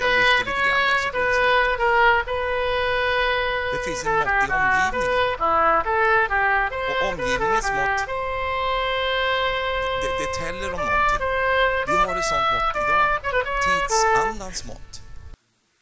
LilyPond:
\new Staff \with { instrumentName = "oboe" } { \time 4/4 \tempo 4 = 134 b'4 cis''4. b'4. | ais'4 b'2.~ | b'4 a'8 g'8 fis'4 b'4 | e'4 a'4 g'4 c''4 |
b'8 a'8 g'4 c''2~ | c''1 | d''4 c''4. d''8 e''4~ | e''8 d''4 cis''16 b'16 cis''4 a'4 | }